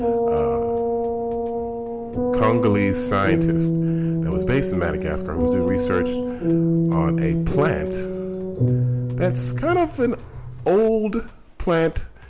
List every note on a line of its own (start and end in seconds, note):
0.00 2.14 A#3
2.15 3.22 B3
3.23 4.29 E3
4.29 5.36 F#3
5.36 6.41 B3
6.41 7.48 E3
7.50 8.58 F#3
8.59 9.66 B2